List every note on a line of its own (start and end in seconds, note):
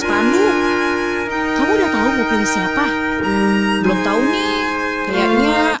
0.00 1.27 D4
0.00 1.27 F4
0.00 3.83 A#4
0.00 1.29 G#5
1.27 5.10 D#4
1.27 3.19 D#4
1.27 3.21 G5
3.22 3.86 G3
3.22 3.83 A#5
3.83 5.12 G#3
3.83 5.74 C5
3.83 5.11 G#5
5.11 5.74 A3
5.11 5.42 F4
5.11 5.74 F5
5.42 5.74 D#4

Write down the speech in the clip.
spanduk. Kamu udah tahu mau pilih siapa? Belum tahu nih. Kayaknya